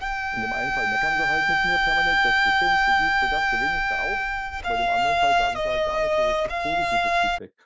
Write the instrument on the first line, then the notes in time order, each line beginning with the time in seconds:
violin
0.00 G5
4.64 F5
5.55 D#5
6.49 F5